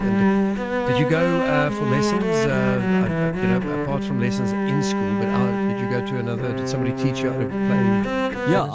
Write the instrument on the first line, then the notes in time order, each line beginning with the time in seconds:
cello
0.00 G3
0.57 B3
1.12 C4
1.67 G#3
2.21 A3
2.51 G3
2.78 F#3
3.07 E3
3.33 F#3
3.63 D3
3.88 G3
6.40 C3
7.49 G3
8.04 C4
8.33 B3